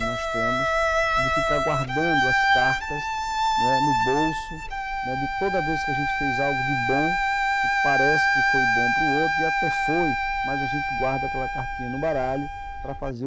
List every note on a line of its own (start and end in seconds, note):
0.00 1.87 E5
1.87 2.80 G5
2.80 4.68 A5
4.70 13.11 G5